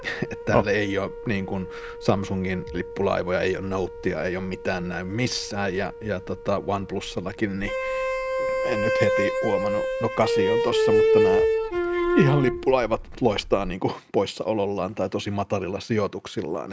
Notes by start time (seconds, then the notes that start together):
0.00 A#4
7.65 C5
10.21 A#4
10.70 A4
11.70 F4